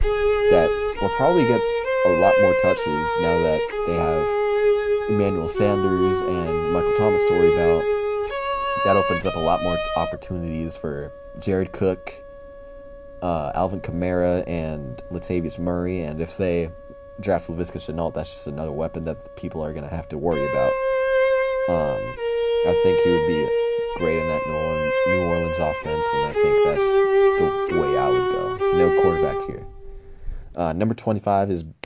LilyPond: \new Staff \with { instrumentName = "violin" } { \time 4/4 \tempo 4 = 65 gis'4 ais'4 c''4 ais'4 | gis'2 fis'4 gis'4~ | gis'4 cis''4 dis''4 cis''4~ | cis''1~ |
cis''1~ | cis''2 c''2 | ais'2 c''2 | ais'8 gis'8 g'4 fis'4 g'4 | }